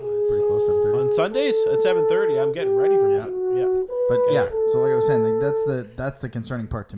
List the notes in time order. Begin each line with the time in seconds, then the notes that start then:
0.00 G#4
1.31 A4
2.57 G4
3.23 F#4
3.89 B4
4.50 A4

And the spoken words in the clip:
it's Pretty close, seven thirty. On Sundays at 7:30, I'm getting ready for Yeah. bed. Yeah. But yeah, so like I was saying, like that's the that's the concerning part to